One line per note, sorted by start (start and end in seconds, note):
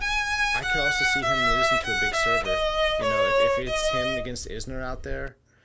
0.00 0.61 G#5
0.62 1.22 F#5
1.22 1.82 E5
1.83 2.12 F#5
2.12 2.42 E5
2.45 3.01 D#5
3.01 3.62 C#5
3.66 4.27 D#5